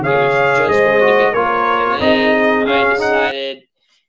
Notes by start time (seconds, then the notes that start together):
0.00 C#3 G#4 C#5 F5
0.68 G#3 C5 D#5
1.00 F#4
1.31 A#3 F4 A#4 C#5
1.99 C4 D#4 G#4 D#5
2.65 C#4 F5
2.98 D#4 F#5